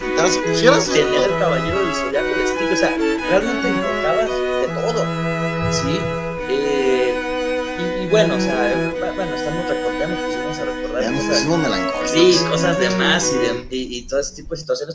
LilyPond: <<
  \new Staff \with { instrumentName = "violin" } { \time 4/4 \tempo 4 = 141 b'4. cis''8 dis''4 e''4~ | e''4 fis''4 gis''4 a''8 gis''8 | fis''4 e''4 dis''4 e''4~ | e''2. fis''4~ |
fis''2. gis''4~ | gis''4 fis''2.~ | fis''2 gis''4 fis''8 e''8 | dis''4 cis''2 b'4 | }
  \new Staff \with { instrumentName = "violin" } { \time 4/4 fis'4 gis'8 ais'8 b'2 | cis''4 b'2 a'8 b'8 | cis''2 b'2~ | b'1~ |
b'1~ | b'1~ | b'2. cis''4~ | cis''8 b'4. ais'4 fis'4 | }
  \new Staff \with { instrumentName = "viola" } { \time 4/4 dis'4 e'4 fis'4 gis'4~ | gis'4 fis'4 e'4. dis'8 | cis'4 fis'2 gis'4~ | gis'2. dis'4~ |
dis'2. e'4~ | e'4 dis'2.~ | dis'2 e'4 cis'4 | dis'8 fis'8 gis'8 cis'8 fis'8 e'8 dis'4 | }
  \new Staff \with { instrumentName = "cello" } { \time 4/4 b4 e4 b4 e4 | cis'4 dis'4 e'8 dis'8 cis'8 b8 | a8 fis8 gis8 ais8 b4 e4~ | e2. b4~ |
b2. e8 fis8 | gis8 e8 b2.~ | b2 gis4 ais4 | b4 e4 fis4 b,4 | }
>>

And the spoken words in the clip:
quitara, se pusieras. Tener el caballero del zodiaco de stick, o sea, realmente encontrabas de todo, ¿sí? Eh, y, bueno, o sea, eh, bueno, estamos recordando, nos pusimos a recordar. Ya nos pusimos melancólicos. Sí, cosas de más y, de, y, todo ese tipo de situaciones,